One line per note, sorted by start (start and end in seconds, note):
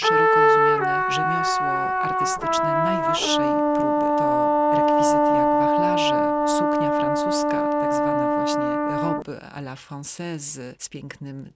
0.03 0.80 A4
0.80 2.40 F#4
2.41 3.21 E4
3.22 9.22 D4